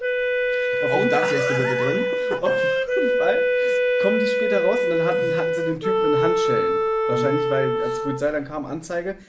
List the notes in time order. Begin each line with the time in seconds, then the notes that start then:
0.00 B4
2.42 C5
2.87 B4
5.81 A4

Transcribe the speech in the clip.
Auf, Auch das lässt du bitte drin. auf jeden Fall kommen die später raus und dann hatten, hatten sie den Typen in Handschellen. Wahrscheinlich, weil als die Polizei dann kam, Anzeige.